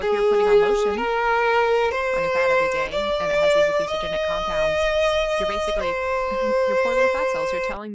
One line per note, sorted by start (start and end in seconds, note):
0.00 0.97 G#4
0.97 1.91 A#4
1.91 2.88 C5
2.91 3.87 D5
3.87 5.80 D#5
5.80 7.74 C5